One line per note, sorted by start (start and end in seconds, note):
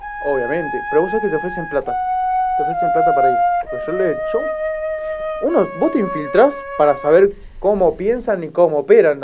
0.00 1.82 G#5
1.83 2.72 F#5
2.72 3.63 F5
3.65 5.47 D#5
5.47 7.29 C#5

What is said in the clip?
Obviamente, pero vos sabés que te ofrecen plata. Te ofrecen plata para ir. Porque yo le... Yo, uno, vos te infiltrás para saber cómo piensan y cómo operan.